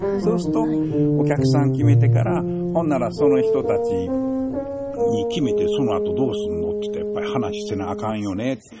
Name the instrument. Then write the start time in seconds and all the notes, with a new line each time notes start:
tuba
0.00 G3
0.21 F3
0.43 D#3
0.90 D3
1.37 C3
1.80 A#2
2.24 F3
3.17 A3
3.63 A#3
4.06 C4
4.52 C#4
4.96 A#3
5.40 G#3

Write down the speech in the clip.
はいはい、そうすると、はいお客さん決めてから、ほんならその人たちに決めて、その後どうすんのって言ったら、やっぱり話してなあかんよね。